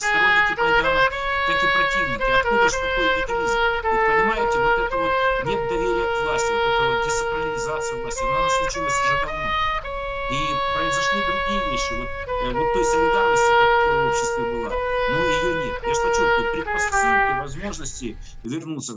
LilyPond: \new Staff \with { instrumentName = "oboe" } { \time 4/4 \tempo 4 = 110 gis'4 ais'8 c''8 cis''2 | c''8 ais'8 c''4 ais'4 a'4 | ais'4 c''4 ais'2~ | ais'2. c''4 |
cis''4 dis''4 cis''2~ | cis''2~ cis''8 b'8 ais'4~ | ais'2. b'4~ | b'4 ais'4. gis'8 g'4 | }